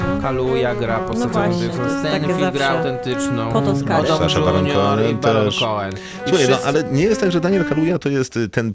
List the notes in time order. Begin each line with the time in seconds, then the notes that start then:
0.00 C#4
0.21 C4
0.47 A#3
0.66 G#3
0.87 F#3
1.32 F3
1.76 C#4
2.22 F#3
2.64 B3
3.08 C#4
3.51 C#3
3.98 F#3
6.18 B3
7.05 C4
7.51 D4